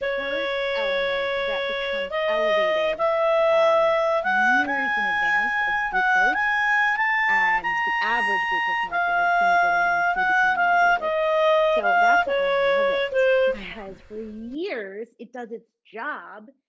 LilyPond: \new Staff \with { instrumentName = "clarinet" } { \time 4/4 \tempo 4 = 142 cis''1~ | cis''4 dis''2 e''4~ | e''2 fis''4 gis''4~ | gis''2 fis''4 gis''4~ |
gis''8 a''4. ais''2~ | ais''4 f''2. | fis''4 f''4 dis''2 | f''4 cis''2 c''4 | }